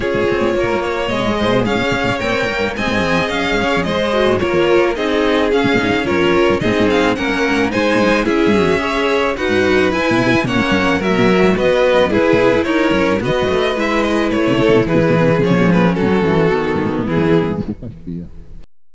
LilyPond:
<<
  \new Staff \with { instrumentName = "violin" } { \time 4/4 \tempo 4 = 109 cis''2 dis''4 f''4 | g''4 gis''4 f''4 dis''4 | cis''4 dis''4 f''4 cis''4 | dis''8 f''8 fis''4 gis''4 e''4~ |
e''4 fis''4 gis''4 fis''4 | e''4 dis''4 b'4 cis''4 | dis''4 e''8 dis''8 cis''4 b'4 | cis''8 b'8 a'2 gis'4 | }
  \new Staff \with { instrumentName = "violin" } { \time 4/4 gis'4 ais'8 cis''4 c''8 cis''4~ | cis''4 dis''4. cis''8 c''4 | ais'4 gis'2 ais'4 | gis'4 ais'4 c''4 gis'4 |
cis''4 b'2 cis''4 | ais'4 b'4 gis'4 ais'4 | b'2~ b'8 a'8 gis'4~ | gis'4 fis'2 e'4 | }
  \new Staff \with { instrumentName = "viola" } { \time 4/4 f'2 gis'2 | ais'4 gis'2~ gis'8 fis'8 | f'4 dis'4 cis'8 dis'8 f'4 | dis'4 cis'4 dis'4 e'8 fis'8 |
gis'4 fis'4 e'4 cis'4 | fis'2 e'2 | fis'4 e'2. | cis'2 b2 | }
  \new Staff \with { instrumentName = "cello" } { \time 4/4 cis'8 c'8 ais4 gis4 cis'4 | c'8 ais8 c'4 cis'4 gis4 | ais4 c'4 cis'2 | c'4 ais4 gis4 cis'4~ |
cis'4 dis'4 e'4 ais4 | fis4 b4 e'4 dis'8 cis'8 | b8 a8 gis4 a4 e4 | f4 fis8 e8 dis4 e4 | }
>>